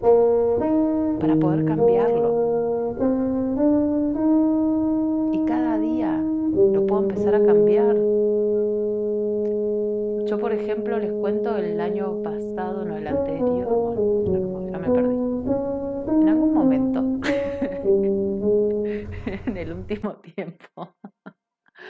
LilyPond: \new Staff \with { instrumentName = "tuba" } { \time 4/4 \tempo 4 = 101 ais4 dis'4 dis4 ais4~ | ais4 c'4 d'4 dis'4~ | dis'2. g4 | gis1~ |
gis1~ | gis2 cis'8 b8 ais8 gis8 | fis4 b4 cis'4 dis'4 | c'4 cis'4 g4 gis4 | }